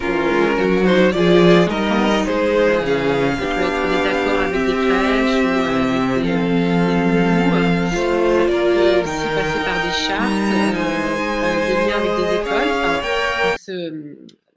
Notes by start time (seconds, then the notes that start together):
0.00 A#3 C#4 F4 A#4
0.29 G#3
0.56 F#3 F#4
0.84 D#4 C5
1.11 F3 F4 G#4 D5
1.67 G3 D#4 A#4 D#5
2.25 G#3 G#4 C5
2.81 C#3 C#4 F5
3.38 B3 D4 G4
4.51 C4 E5
5.65 C3
6.22 F3 A4 F5
7.91 A3 F4 C5
8.47 A#3 A#4 D5
9.04 D#3 D#4 G5
9.60 D#4
10.17 G3 A#5
10.74 G#3 C5 G#5
11.87 G#4 D#5
12.43 C#4 C#5 F5
13.02 A#3 A#4 G5